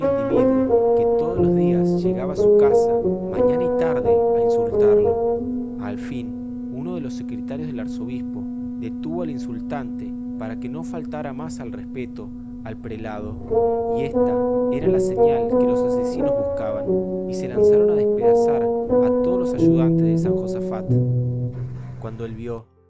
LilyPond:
\new Staff \with { instrumentName = "tuba" } { \time 4/4 \tempo 4 = 89 cis'8 c'8 ais4 f4 fis8 gis8 | ais8 fis8 b4 ais4 gis8 ais8 | b1~ | b1~ |
b1 | ais4 b4 fis8 ais8 b4 | cis'4 fis4 gis4 ais4 | b4 e4 fis4 b,4 | }